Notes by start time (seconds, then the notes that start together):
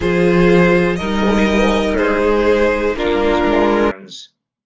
0.00 F3 F4 G#4 C5
0.96 G3 D#4 A#4 D#5
1.97 G#3 G#4 C5
2.94 A#3 D4 F4 A#4
3.44 G#3